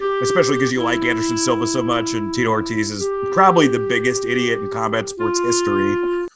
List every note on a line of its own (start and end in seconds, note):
0.00 0.73 G4
0.75 2.96 E4
2.96 5.17 G4
5.17 6.28 F4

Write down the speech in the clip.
especially because you like Anderson Silva so much. And Tito Ortiz is probably the biggest idiot in combat sports history.